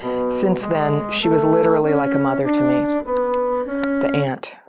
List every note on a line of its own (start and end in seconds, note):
0.00 0.60 B2
0.60 1.21 G#3
1.21 1.82 A3
1.82 2.43 C#4
2.43 3.04 D4
3.04 3.65 B3
3.65 4.26 C#4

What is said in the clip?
Since then, she was literally like a mother to me. The aunt.